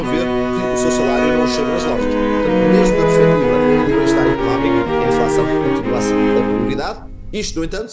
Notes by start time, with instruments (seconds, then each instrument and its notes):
0.00 cello B2, viola B3, violin F#4 D#5
1.03 cello B3
1.49 cello A#3
1.94 cello G#3, violin D#4 B4
2.45 cello F#3, viola A#3
2.91 cello E3, viola G#3, violin G#4
3.41 cello D#3, viola B3
3.89 cello C#3, viola E4, violin A#4
4.36 cello A#2, viola C#4, violin G4
4.63 violin F4
4.85 cello D#3, viola A#3, violin G4
5.35 viola D#4
5.60 viola C#4
5.82 cello G#2, viola C4, violin D#4 G#4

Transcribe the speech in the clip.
a ver que o seu salário não chega nas lojas. Portanto, mesmo na perspectiva do bem-estar económico, a inflação continua a ser a prioridade. Isto, no entanto,